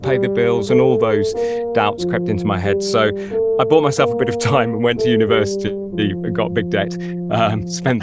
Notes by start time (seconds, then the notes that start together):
0.02 G3
0.67 A3
1.34 A#3
1.98 F3
2.64 G3
3.30 A3
3.96 A#3
4.97 A3
5.26 G3
5.92 F3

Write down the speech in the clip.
pay the bills? And all those doubts crept into my head. So i bought myself a bit of time and went to university got big debt um, spent